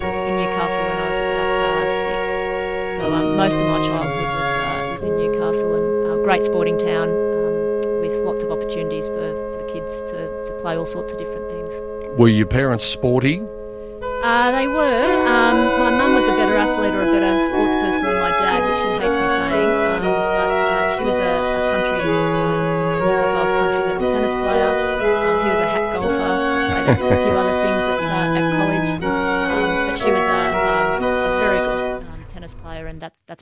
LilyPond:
<<
  \new Staff \with { instrumentName = "violin" } { \time 4/4 \tempo 4 = 60 cis''2. dis''4 | f''4 dis''2.~ | dis''1~ | dis''2. fis''4~ |
fis''4 gis''2 fis''8 e''8 | dis''8 e''8 dis''4 cis''2 | dis''4 e''4 fis''4 dis''4 | gis''4 fis''4 e''4 dis''4 | }
  \new Staff \with { instrumentName = "oboe" } { \time 4/4 ais'2.~ ais'8 c''8 | cis''4 c''2.~ | c''1~ | c''2 b'2~ |
b'2 e''8 dis''8 cis''8 b'8 | ais'4 b'2 ais'4 | b'2 cis''4 b'4~ | b'4 ais'8 b'8 cis''8 ais'8 b'4 | }
  \new Staff \with { instrumentName = "saxophone" } { \time 4/4 fis'1 | gis'1~ | gis'1~ | gis'2. fis'8 e'8 |
fis'8 dis'8 e'8 fis'8 gis'4 cis'4 | fis'2 gis'4 fis'4~ | fis'4 gis'4 cis'4 fis'4 | e'8 dis'8 cis'4 fis'2 | }
  \new Staff \with { instrumentName = "tuba" } { \time 4/4 fis2. dis4 | cis4 gis2.~ | gis1~ | gis2. dis'8 cis'8 |
dis'8 b8 e'8 dis'8 cis'8 b8 ais8 gis8 | fis4 b4 e4 fis4 | b8 ais8 gis4 ais4 b4 | e4 fis8 gis8 ais8 fis8 b4 | }
>>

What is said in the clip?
in Newcastle when I was about uh, six. So um, most of my childhood was uh, was in Newcastle, and a great sporting town um, with lots of opportunities for, for kids to, to play all sorts of different things. Were your parents sporty? Uh, they were. Um, my mum was a better athlete or a better sports person than my dad, which he hates me saying. Um, but uh, she was a, a country, uh, you know, New South Wales country level tennis player. Um, he was a hack golfer. He played a few other things at uh, at college. Um, but she was a, um, a very good um, tennis player, and that's that's